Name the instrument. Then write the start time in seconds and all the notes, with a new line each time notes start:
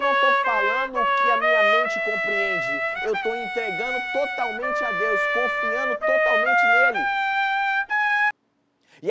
trumpet
0.00 C#5
0.44 C5
0.95 C#5
1.40 D#5
1.84 E5
2.95 F#5
3.13 G5
3.22 F#5
4.62 D5
6.01 D#5
6.45 F5
6.94 G5
7.88 G#5